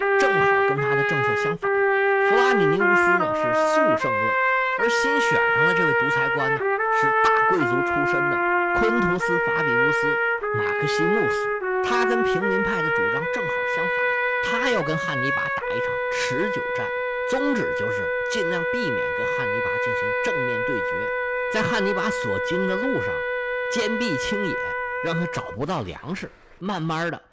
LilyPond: \new Staff \with { instrumentName = "trumpet" } { \time 4/4 \tempo 4 = 75 g'4 gis'4 g'4. f'8 | dis'4 c''4 ais'2 | a'16 g'16 a'4 f'2 ais'8~ | ais'4 gis'4. fis'4 ais'8~ |
ais'8 b'2 cis''4 b'8~ | b'1~ | b'1~ | b'1 | }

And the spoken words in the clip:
正好跟他的政策相反。弗拉米尼乌斯呢是速胜论，而新选上的这位独裁官呢是大贵族出身的昆图斯·法比乌斯·马克西穆斯。他跟平民派的主张正好相反，他要跟汉尼拔打一场持久战，宗旨就是尽量避免跟汉尼拔进行正面对决，在汉尼拔所经的路上坚壁清野，让他找不到粮食，慢慢的。